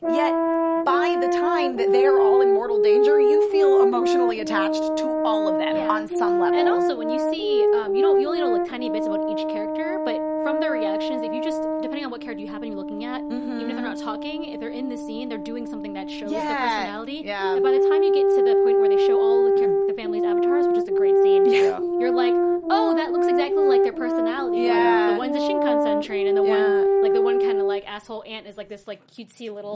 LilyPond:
\new Staff \with { instrumentName = "horn" } { \time 4/4 \tempo 4 = 69 e'4 f'4 g'4 gis'4 | g'8 f'8 dis'2 f'4 | dis'8 gis'8 g'8 f'8 dis'2~ | dis'2 d'2~ |
d'1 | g'2. f'4 | g'4 f'4 e'8 f'8 g'8 e'8 | f'4 d'4 g'2 | }